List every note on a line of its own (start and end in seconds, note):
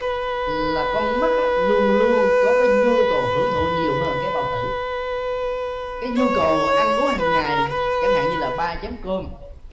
0.00 6.15 B4
6.15 7.18 C#5
7.18 7.44 B4
7.44 7.69 A#4
7.69 8.72 B4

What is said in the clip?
là con mắt đó, luôn luôn có cái nhu cầu hưởng thụ nhiều hơn cái bao tử. Cái nhu cầu ăn uống hàng ngày chẳng hạn như là ba chén cơm